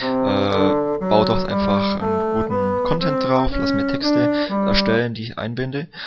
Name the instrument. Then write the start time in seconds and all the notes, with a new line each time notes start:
bassoon
0.00 C3
0.48 D3
1.00 F#3
1.49 G3
1.99 A3
2.48 B3
2.99 C4
3.50 C#4
4.01 D4
4.48 G3